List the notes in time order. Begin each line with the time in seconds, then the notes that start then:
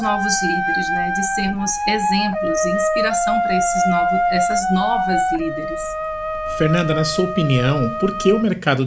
0.00 G5
1.57 G#5
2.33 D#5
3.08 F5
4.60 F#5
5.37 D#5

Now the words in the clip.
novos líderes, né? de sermos exemplos e inspiração para esses novos, essas novas líderes. Fernanda, na sua opinião, por que o mercado